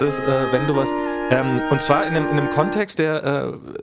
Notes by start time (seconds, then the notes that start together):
0.00 C4 G#4 D#5 G#5
0.37 G4
0.52 D#4
0.70 D4 F4 A#4 A#5
1.06 G#5
1.40 D#4 G5
2.10 D4 F4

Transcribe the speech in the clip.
Das ist, äh, wenn du was, ähm, und zwar in einem, in einem Kontext, der, äh,